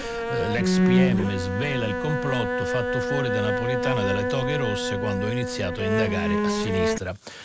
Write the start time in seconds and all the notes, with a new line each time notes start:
0.00 A#3
0.57 F#3
1.23 B3
5.78 A3
6.07 G#3
6.66 A3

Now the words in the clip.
Eh, l'ex PM svela il complotto fatto fuori da Napolitano e dalle toghe rosse quando ha iniziato a indagare a sinistra.